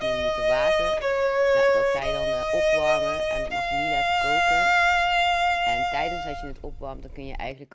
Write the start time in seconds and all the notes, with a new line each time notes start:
0.00 D#5
1.01 C#5
2.02 D#5
3.50 F5